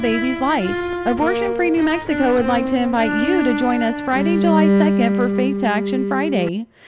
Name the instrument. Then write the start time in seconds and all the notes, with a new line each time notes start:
double bass
0.00 E4
0.59 F4
1.18 A#3
1.77 D#4
2.08 D4
2.39 C4
2.96 D4
4.13 G3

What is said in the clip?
baby's life. Abortion Free New Mexico would like to invite you to join us Friday, July 2nd for Faith to Action Friday.